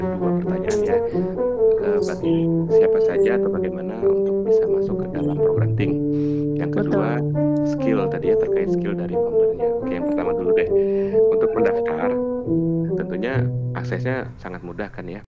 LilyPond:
\new Staff \with { instrumentName = "tuba" } { \time 4/4 \tempo 4 = 135 fis8 f8 fis8 gis8 ais8 fis8 b8 a8 | gis8 fis8 e4 a4 g4 | fis4 g4 a8 g8 fis8 d8 | a8 a,8 d2.~ |
d8 d'4 c'8 ais8 a8 g8 f8~ | f8 ais8 a8 ais8 c'8 d'8 ais8 a8 | g4 a4 ais4 b4 | e4 fis4 b,2 | }